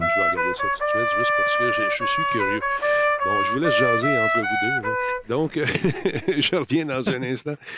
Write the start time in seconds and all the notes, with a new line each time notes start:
0.00 E5
0.36 B4
0.58 C#5
0.79 D5
1.99 C#5
2.38 B4
2.60 C#5
2.81 D5
3.19 C#5
3.63 D5
4.02 E5
4.42 F#5
4.83 B4